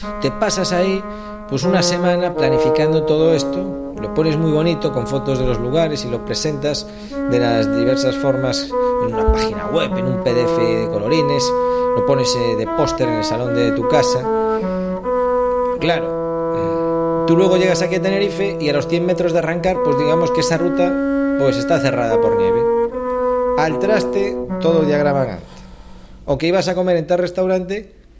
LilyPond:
\new Staff \with { instrumentName = "bassoon" } { \time 4/4 \tempo 4 = 76 gis2 f4 dis4 | cis4 gis2.~ | gis4 cis'2 b8 a8 | gis8 fis8 e4 b2 |
e'8 dis'8 cis'8 b8 a8 fis8 b4 | e1~ | e4 b4 cis'2 | ais4 b4 b,4 fis4 | }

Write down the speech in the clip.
te pasas ahí pues una semana planificando todo esto, lo pones muy bonito con fotos de los lugares y lo presentas de las diversas formas en una página web, en un PDF de colorines, lo pones eh, de póster en el salón de tu casa Claro, tú luego llegas aquí a Tenerife y a los 100 metros de arrancar, pues digamos que esa ruta pues está cerrada por nieve. Al traste, todo el diagrama Gantt. O que ibas a comer en tal restaurante